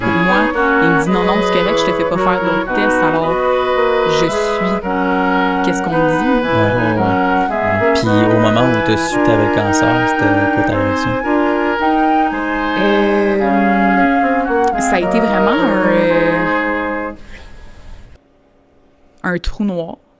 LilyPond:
<<
  \new Staff \with { instrumentName = "flute" } { \time 4/4 \tempo 4 = 112 cis''2 dis''4 cis''4~ | cis''4 b'4 dis''2 | e''4 fis''2. | gis''4 fis''4 e''4 dis''4 |
gis''2 g''2 | gis''2 g''4 gis''4~ | gis''4 f''2 fis''8 f''8 | dis''4 cis''4 c''2 | }
  \new Staff \with { instrumentName = "oboe" } { \time 4/4 gis'4 fis'4 b'2 | ais'4 fis'4 b'2~ | b'4 ais'2 b'4~ | b'4 ais'4 gis'4 fis'8 b'8~ |
b'4 ais'2. | c''4 ais'2 c''4~ | c''4 gis'2 fis'8 gis'8 | ais'2 gis'2 | }
  \new Staff \with { instrumentName = "clarinet" } { \time 4/4 e'8 dis'8 cis'4 gis'2 | fis'8 e'8 dis'4 fis'2 | gis'4 cis'2 dis'4 | e'8 dis'8 cis'4 b8 cis'8 dis'4 |
e'4 f'4 dis'2~ | dis'4 f'4 dis'2~ | dis'4 cis'2~ cis'8 c'8 | ais4 dis'2. | }
  \new Staff \with { instrumentName = "bassoon" } { \time 4/4 cis'8 b8 ais4 gis8 fis8 e4 | fis4 b,4 b4 ais4 | gis4 fis2 b4 | e4 fis4 gis8 ais8 b4 |
e4 d'4 dis'4 d'4 | c'4 d'4 dis'4 gis4~ | gis4 cis4 cis'8 c'8 ais8 gis8 | fis8 dis8 f8 g8 gis2 | }
>>